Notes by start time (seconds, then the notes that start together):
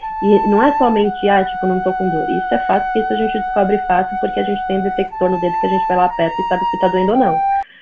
0.00 A5
1.02 F#5
5.10 A5
6.09 A#5
7.12 G5